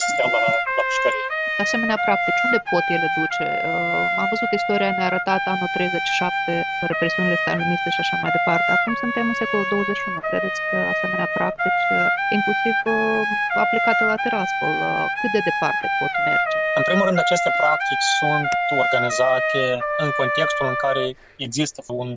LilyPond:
\new Staff \with { instrumentName = "trumpet" } { \time 4/4 \tempo 4 = 91 f''4 c''4 dis''4 f''4 | g''4 f''2. | g''2~ g''8 dis''4 g''8~ | g''8 f''4 cis''2 dis''8~ |
dis''4. f''4 g''4 gis''8~ | gis''8 f''4 g''4. gis''4 | g''8 f''8 dis''4 f''4 g''4 | f''4 dis''4 d''2 | }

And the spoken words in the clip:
să stea la, la pușcărie asemenea practici, unde pot ele duce? Uh, am văzut istoria ne-a arătat anul 37, represiunile staliniste și așa mai departe. Acum suntem în secolul 21. Credeți că asemenea practici, uh, inclusiv uh, aplicate la Tiraspol, cât de departe pot merge? În primul rând, aceste practici sunt organizate în contextul în care există un